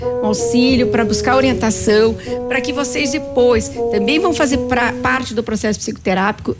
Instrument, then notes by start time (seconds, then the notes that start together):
tuba
0.01 B3
0.38 A#3
0.76 G#3
1.48 F#3
2.26 B3
3.00 C#4
3.75 A#3
4.50 B3